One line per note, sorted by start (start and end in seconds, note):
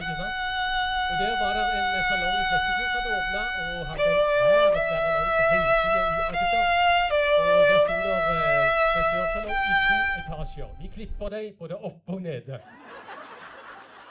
0.00 3.95 F#5
3.98 4.74 D5
4.74 6.32 E5
6.32 7.10 F5
7.10 7.87 D5
7.87 9.45 E5
9.48 10.27 G5